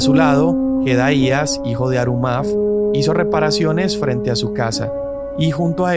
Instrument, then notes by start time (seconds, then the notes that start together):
tuba
0.00 C4
1.20 C#4
2.37 G#3
4.72 C#4